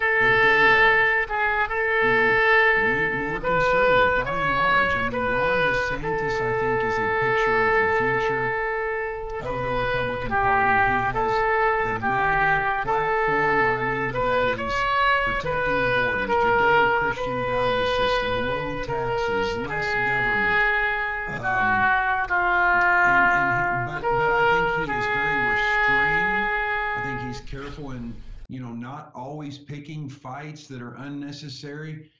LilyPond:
\new Staff \with { instrumentName = "oboe" } { \time 4/4 \tempo 4 = 70 a'4. gis'8 a'2 | b'4 cis''4 b'4 a'4~ | a'2. b'4 | g'4 a'4 g'4 a'4~ |
a'8 b'8 cis''4 b'4 ais'4 | b'2 ais'4 gis'4~ | gis'4 fis'4 f'2 | ais'4 gis'2. | }